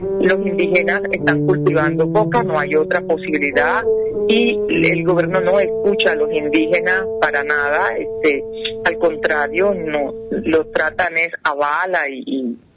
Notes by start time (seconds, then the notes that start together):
0.00 G3
1.19 D3
1.78 E3
2.34 F#3
3.53 B3
3.82 A3
4.12 G#3
4.72 E3
5.30 A3